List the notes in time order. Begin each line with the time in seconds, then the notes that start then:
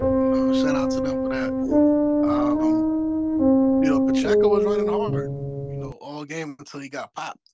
0.00 C4
1.70 D4
2.54 D#4
3.38 C4
4.23 G#3
5.07 C#3